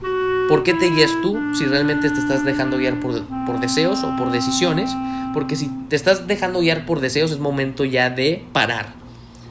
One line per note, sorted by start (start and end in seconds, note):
0.02 0.65 F#4
0.65 1.30 E4
1.30 3.26 D4
3.28 5.87 C4
5.87 9.12 B3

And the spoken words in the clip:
por qué te guías tú, si realmente te estás dejando guiar por, por deseos o por decisiones, porque si te estás dejando guiar por deseos es momento ya de parar